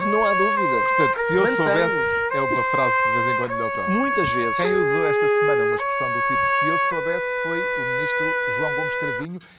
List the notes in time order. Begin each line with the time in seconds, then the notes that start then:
0.00 C#5
0.57 C5
1.16 A#4
2.30 C5
3.48 C#5
4.64 G#4
5.78 C#5
6.91 B4